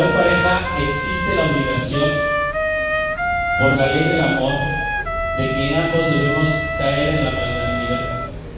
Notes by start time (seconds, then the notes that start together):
0.00 A#4
0.63 C5
1.92 D5
2.52 D#5
3.17 F5
3.77 F#5
4.47 G#5
5.04 E5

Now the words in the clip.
hay pareja existe la obligación por la ley del amor de que ambos debemos caer en la magnanimidad.